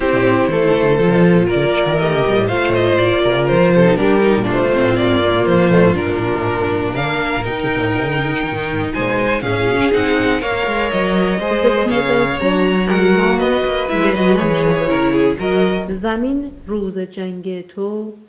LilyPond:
<<
  \new Staff \with { instrumentName = "violin" } { \time 4/4 \tempo 4 = 121 c''2. d''4 | dis''4 f''8 dis''8 d''4 c''4 | ais'4 c''4 d''4 c''4 | ais'2 f''4 g''4~ |
g''2 gis''4 f''4 | fis''4 f''4 dis''2 | f''4 ais''4 fis''4 dis''4 | e''8 dis''8 cis''2 dis''4 | }
  \new Staff \with { instrumentName = "violin" } { \time 4/4 g'4 a'2 ais'4~ | ais'4 c''4. ais'4 a'8 | g'4 f'2.~ | f'2 ais'2~ |
ais'2 c''4 gis'4~ | gis'4 cis''2 c''4 | cis''2 ais'4 b'4~ | b'2 ais'8 gis'8 ais'4 | }
  \new Staff \with { instrumentName = "viola" } { \time 4/4 e'2 f'2 | g'4 f'2~ f'8. dis'16 | d'8 dis'8 d'8 c'4 ais4 a8 | d'2. dis'4~ |
dis'2. cis'4 | dis'4 ais'2 gis'4~ | gis'4 fis'2. | e'8 fis'8 gis'4 e'4 fis'4 | }
  \new Staff \with { instrumentName = "cello" } { \time 4/4 c'4 a4 f4 ais4 | a8 g8 a4 ais4 f4 | g4 a4 ais4 f4 | ais,2 ais4 dis'4~ |
dis'4 dis4 gis4 cis'4 | c'4 ais8 gis8 fis4 gis4 | cis4 fis2 b8 ais8 | gis8 fis8 e4 cis4 fis4 | }
>>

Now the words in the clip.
توجه بکنیم که از اینجا چند بار کلمه داد رو زال آگاهانه به کار می‌بره. این اولین بار میگه که روانش به سوی داد گرایش داشته باشه. ز تو الماس بریان شود. زمین روز جنگ تو